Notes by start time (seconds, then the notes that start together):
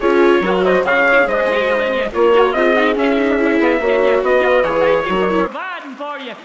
0.00 C#4 F4 G#4 C#5
0.40 F#3 F#4 A#4
0.64 C5 D#5
0.83 C#3 G#4 C#5 F5
1.26 G#3 C5 D#5
2.11 A#3 F4 A#4 C#5
2.32 F#4
2.52 C4 F4 G#4 D#5
2.76 D#4
2.94 C#4 E5
3.17 D#4
3.38 E4
3.59 B3
3.80 A#3 F#4 C#5
4.22 B3 B4 D#5
4.63 E3 G#4 C#5
5.06 F#3 F#4 A#4
5.29 E4